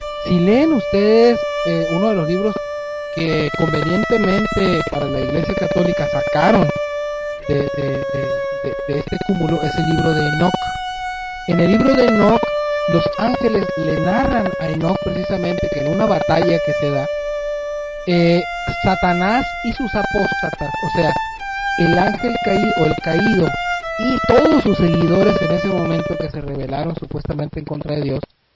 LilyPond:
\new Staff \with { instrumentName = "violin" } { \time 4/4 \tempo 4 = 73 d''1 | e''2 d''2~ | d''4 cis''2 fis''4~ | fis''2 e''4 d''4 |
cis''2 d''2~ | d''2 f''2 | g''4 a''4 g''4 f''4 | g''8 f''8 e''4 d''2 | }